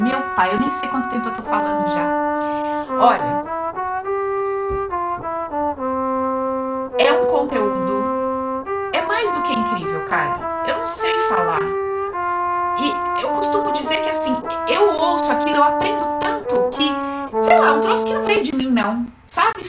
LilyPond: \new Staff \with { instrumentName = "trombone" } { \time 4/4 \tempo 4 = 104 fis'2~ fis'8 d'4.~ | d'4 c'8 d'8 e'8 fis'8 g'4~ | g'8 f'8 e'8 d'8 c'2 | b4 c'2 g'8 e'8 |
f'4 g'8 f'8 e'4 a'4 | g'4 f'2 d'4 | dis'4 e'4 d'2~ | d'8 b8 cis'4 a2 | }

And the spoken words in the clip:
Meu pai, eu nem sei quanto tempo eu tô falando já. Olha, é um conteúdo, é mais do que incrível, cara. Eu não sei falar. E eu costumo dizer que assim, eu ouço aquilo, eu aprendo tanto que, sei lá, um troço que não veio de mim, não. Sabe?